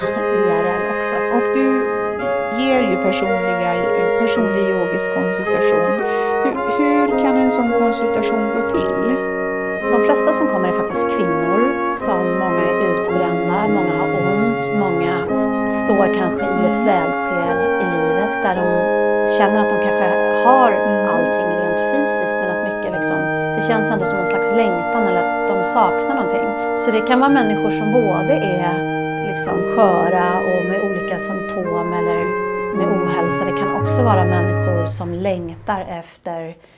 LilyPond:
<<
  \new Staff \with { instrumentName = "trumpet" } { \time 4/4 \tempo 4 = 55 dis''2 f''2 | dis''2 f''2 | dis''2 cis''4 dis''4 | f''2 dis''4 f''4 |
g''4 gis''2.~ | gis''4 g''4 f''2~ | f''4 g''2 dis''4~ | dis''4 c''4 cis''4 dis''4 | }
  \new Staff \with { instrumentName = "horn" } { \time 4/4 c''2 cis''2~ | cis''4 c''8 ais'8 gis'4 ais'4~ | ais'4 gis'4 f'4 gis'4~ | gis'1 |
ais'4 c''2.~ | c''4 ais'2.~ | ais'1~ | ais'4 gis'2. | }
  \new Staff \with { instrumentName = "trombone" } { \time 4/4 gis'2. ais'4~ | ais'4 gis'8 fis'8 f'8 dis'8 cis'4~ | cis'4 c'4 cis'4 c'4 | cis'2 gis4 cis'4~ |
cis'4 dis'2.~ | dis'2 d'2~ | d'4 dis'2.~ | dis'2 cis'2 | }
  \new Staff \with { instrumentName = "tuba" } { \time 4/4 gis2 cis'8 c'8 ais8 gis8 | fis4 gis4 cis'8 c'8 ais8 gis8 | fis4 gis4 ais4 gis8 fis8 | f8 dis8 cis4 c'4 cis'4 |
ais4 gis2.~ | gis4 dis4 ais2~ | ais4 dis2 g4~ | g4 gis8 fis8 f8 cis8 gis,4 | }
>>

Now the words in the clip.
IRL också. Och du ger ju personliga, personlig yogisk konsultation. Hur, hur kan en sån konsultation gå till? De flesta som kommer är faktiskt kvinnor som många är utbrända, många har ont, många står kanske i mm. ett vägskäl i livet där de känner att de kanske har mm. allting rent fysiskt men att mycket liksom, det känns ändå som någon slags längtan eller att de saknar någonting. Så det kan vara människor som både är liksom sköra och med olika symptom eller med ohälsa. Det kan också vara människor som längtar efter